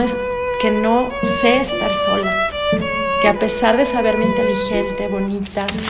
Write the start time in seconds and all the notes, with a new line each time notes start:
0.02 B4
1.10 C#5
1.67 D5
2.22 E5
2.51 D5
2.80 C#5
3.33 B4